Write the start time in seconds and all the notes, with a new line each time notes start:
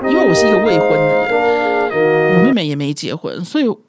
0.00 C4 D#4 G4 D#5
0.34 A#3
0.64 G#3 C5 F5
1.27 A#3 D4 A#4
1.61 G#4
1.90 D#3 A#3 F#4 D#5